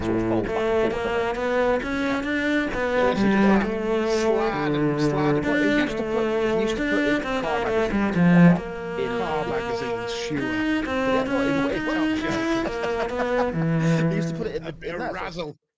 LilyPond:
\new Staff \with { instrumentName = "cello" } { \time 4/4 \tempo 4 = 133 a,4 a4 ais4 b4 | cis'4 d'4 b4 g4 | a2 d2 | d'4 a2 d'4 |
c'8 ais8 a8 g8 f4 ais4~ | ais2. dis'4 | c'4 cis'4 dis'4 e'4 | ais4 b4 e2 | }